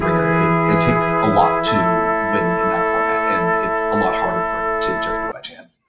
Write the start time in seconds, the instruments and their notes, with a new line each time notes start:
0.00 cello E3, trombone E4, trumpet G#4, flute B4
1.63 cello A3, trumpet A4, flute C#5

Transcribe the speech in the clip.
ringer. It, it takes a lot to win in that format, and it's a lot harder for it to just be by chance.